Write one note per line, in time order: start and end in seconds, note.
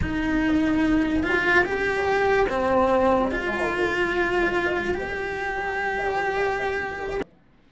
0.01 1.23 D#4
1.23 1.64 F4
1.64 2.47 G4
2.49 3.31 C4
3.31 4.94 F4
4.94 7.20 G4